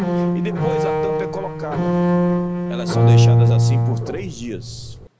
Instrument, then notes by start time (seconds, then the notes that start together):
double bass
0.00 F3
0.58 D#3
1.75 F3
2.92 A#2